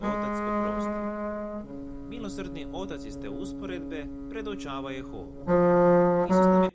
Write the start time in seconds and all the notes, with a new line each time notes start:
0.01 G#3
1.62 C#3
5.46 F3
6.28 F#3